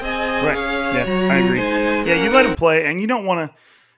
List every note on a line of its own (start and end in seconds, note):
0.00 0.51 C4
0.00 1.02 G#4
0.00 0.52 D#5
0.00 0.53 G#5
0.53 1.03 C#4
0.53 1.55 C#5
0.53 1.03 F5
1.03 1.56 F#3
1.03 1.28 F#4
1.03 1.56 A#5
1.32 1.53 F4
1.53 2.07 G#3
1.53 2.04 D#4
1.53 2.04 C5
1.53 2.04 G#5
2.04 2.32 A#3
2.04 2.31 C#4
2.04 2.55 A#4
2.04 2.55 F#5
2.31 2.55 C4
2.31 2.55 D#4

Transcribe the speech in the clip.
Right. Yeah, I agree. Yeah, you let him play, and you don't want to.